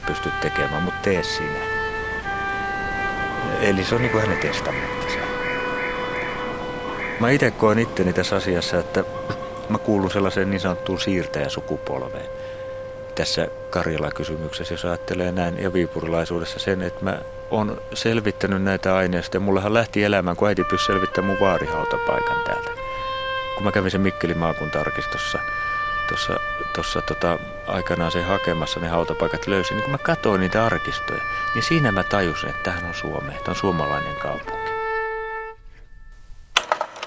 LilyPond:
\new Staff \with { instrumentName = "oboe" } { \time 4/4 \tempo 4 = 54 g'4 a'4 g'4. a'8 | b'2. c''4~ | c''1~ | c''1~ |
c''2~ c''8 d''8 c''8 ais'8~ | ais'8 c''4 d''2~ d''8~ | d''4 c''4 ais'8 c''8 d''4~ | d''2 cis''4 a'4 | }